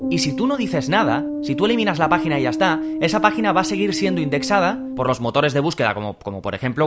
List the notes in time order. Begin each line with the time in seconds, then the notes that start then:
0.00 C4
0.96 D4
2.01 D#4
4.03 C4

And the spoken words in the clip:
Y si tú no dices nada, si tú eliminas la página y ya está, esa página va a seguir siendo indexada por los motores de búsqueda como, como por ejemplo